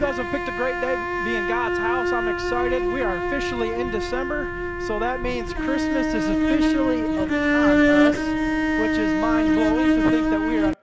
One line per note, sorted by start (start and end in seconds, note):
0.00 5.56 F4
5.56 7.27 D#4
7.29 8.14 D4
8.15 10.72 D#4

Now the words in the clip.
guys have picked a great day being God's house. I'm excited. We are officially in December. So, that means Christmas is officially upon us, which is mind blowing to think that we are at